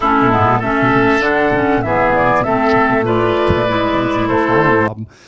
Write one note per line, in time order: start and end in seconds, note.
0.00 0.29 A3
0.00 0.31 C#4
0.00 0.59 E4
0.00 0.61 A4
0.29 0.60 G#3
0.29 0.62 B3
0.59 1.19 A3
0.59 1.21 C#4
0.59 1.81 A4
0.59 1.21 E5
1.19 1.80 D3
1.19 1.52 D4
1.19 1.82 F#5
1.52 1.83 C#4
1.82 2.44 E3
1.82 2.44 B3
1.82 2.44 G#4
1.82 2.12 E5
2.15 2.43 D5
2.43 3.68 A3
2.43 3.04 C4
2.43 3.05 A4
2.43 3.04 E5
3.04 3.65 F4
3.04 4.27 B4
3.04 4.28 D5
3.68 4.29 G#3
3.68 4.88 E4
4.27 4.88 A3
4.27 4.88 A4
4.27 4.88 C5